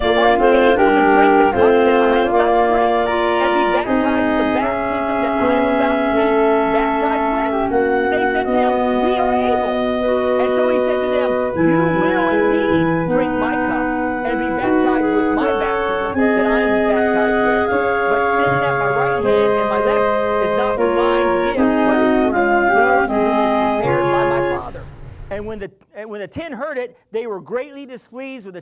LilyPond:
<<
  \new Staff \with { instrumentName = "clarinet" } { \time 4/4 \tempo 4 = 78 d''8 c''8 ais'4 c''4 d''4~ | d''4 dis''4 e''2~ | e''2 fis''4 dis''4~ | dis''2. gis''4~ |
gis''4 fis''2.~ | fis''4 gis''4 fis''4 f''4~ | f''4 dis''2 cis''4 | dis''4 f''4 dis''4 cis''4 | }
  \new Staff \with { instrumentName = "flute" } { \time 4/4 f'4 g'4 f'2 | ais'4 gis'2. | a'4.~ a'16 g'16 fis'2~ | fis'4 b'2.~ |
b'1 | cis''4 dis''2 cis''4~ | cis''4 c''2 ais'4 | gis'8 fis'8 f'8 g'8 gis'2 | }
  \new Staff \with { instrumentName = "clarinet" } { \time 4/4 ais8 c'8 d'4 c'4 ais4 | f'4 dis'4 cis'2~ | cis'2. b4~ | b4 fis'2 e'4~ |
e'4 dis'4. e'8 fis'8 gis'8 | a'4 gis'2.~ | gis'2. f'4 | dis'4 gis8 ais8 c'4 f'4 | }
  \new Staff \with { instrumentName = "tuba" } { \time 4/4 ais8 a8 g4 a4 ais4~ | ais4 c'4 cis'4 b4 | a2 ais4 b4~ | b2. e8 fis8 |
gis8 e8 b2 dis'4 | cis'4 c'2 cis'4 | cis4 gis2 ais4 | c'4 cis'4 gis4 cis4 | }
>>